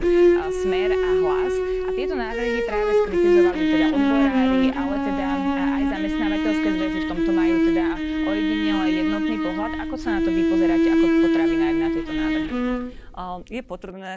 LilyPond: \new Staff \with { instrumentName = "viola" } { \time 4/4 \tempo 4 = 149 f'4 fis'2.~ | fis'4.~ fis'16 ais'4 gis'4 f'16~ | f'8. dis'4 cis'4 c'4 cis'16~ | cis'2~ cis'8. dis'4~ dis'16~ |
dis'4.~ dis'16 e'2 dis'16~ | dis'1~ | dis'4 e'2.~ | e'2 dis'4 b4 | }